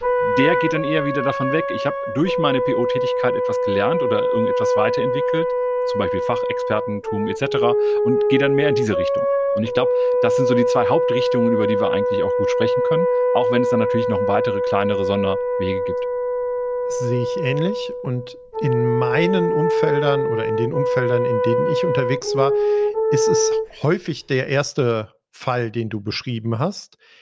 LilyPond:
\new Staff \with { instrumentName = "horn" } { \time 4/4 \tempo 4 = 81 b'4 cis''2 b'4~ | b'1~ | b'4. a'8 gis'2 | cis''4 b'2.~ |
b'1~ | b'1~ | b'4 a'2. | b'2 gis'4 a'4 | }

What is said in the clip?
der geht dann eher wieder davon weg. Ich habe durch meine PO-Tätigkeit etwas gelernt oder irgendetwas weiterentwickelt, zum Beispiel Fachexpertentum etc. und gehe dann mehr in diese Richtung. Und ich glaube, das sind so die zwei Hauptrichtungen, über die wir eigentlich auch gut sprechen können, auch wenn es dann natürlich noch weitere kleinere Sonderwege gibt. Sehe ich ähnlich. Und in meinen Umfeldern oder in den Umfeldern, in denen ich unterwegs war, ist es häufig der erste Fall, den du beschrieben hast,